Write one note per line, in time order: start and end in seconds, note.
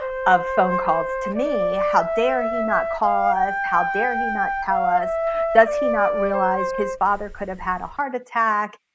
0.00 1.33 C5
1.34 1.98 D5
1.98 2.98 E5
3.01 3.34 F5
3.34 4.67 G5
4.68 4.99 F5
4.99 5.66 E5
5.66 6.32 D5
6.32 6.99 C5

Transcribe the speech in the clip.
of phone calls to me. How dare he not call us? How dare he not tell us? Does he not realize his father could have had a heart attack?